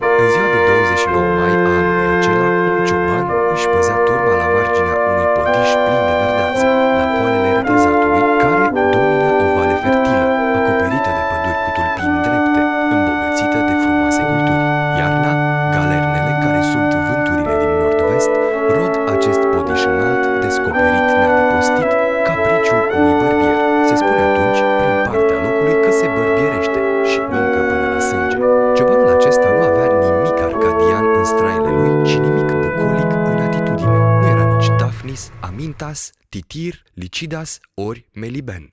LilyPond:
<<
  \new Staff \with { instrumentName = "trumpet" } { \time 4/4 \tempo 4 = 55 d''4 c''2 d''4~ | d''4 g''2 f''4 | g''2 a''4 fis''4~ | fis''1 |
e''2 fis''4 g''8 fis''8 | e''4 fis''4 g''4 e''4~ | e''4 fis''4 d''2 | cis''4 b'2 cis''4 | }
  \new Staff \with { instrumentName = "horn" } { \time 4/4 ais'4 a'2 ais'4~ | ais'8 d''4. c''8 ais'8 a'4 | g'4 c''8 ais'8 a'2~ | a'1~ |
a'8 b'8 a'8 g'8 fis'4 b'4~ | b'8 a'4. b'4 a'4~ | a'8 g'8 fis'2 e'4~ | e'4 fis'4 e'2 | }
  \new Staff \with { instrumentName = "trombone" } { \time 4/4 f'1~ | f'2 e'4 f'4 | d'4 e'2 d'4~ | d'1~ |
d'4 cis'2 d'4 | e'4 d'2 cis'4~ | cis'2 b2 | a2 gis4 e4 | }
  \new Staff \with { instrumentName = "tuba" } { \time 4/4 ais4 f2 ais4~ | ais4 b4 c'4 d'4 | b4 c'4 cis'4 d'4~ | d'4 d2 d'4 |
a2 ais4 b4 | cis'4 d'4 g4 a4~ | a4 ais4 b4 gis4 | a4 d4 e4 a,4 | }
>>